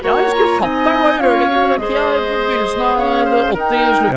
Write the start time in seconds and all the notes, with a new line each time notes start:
0.00 A#3 F#4 C#5 F#5
0.31 F4 A#5
0.60 C4 D#4 D#5 G#5
1.18 C#4 F4 C#5 F5
1.50 F#4
1.76 G#3 G#4 C5 D#5
2.94 C#4 C#5 F5
3.24 C5
3.53 D#4 A#4 G5